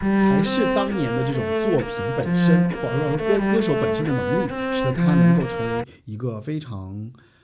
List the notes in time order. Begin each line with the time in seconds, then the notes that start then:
0.01 G3
0.44 C4
0.91 A#3
1.33 A3
1.81 A#3
2.25 F3
2.73 A#3
3.18 A3
3.39 G3
3.59 A3
4.08 B3
4.49 C4
4.96 F3
5.41 A#3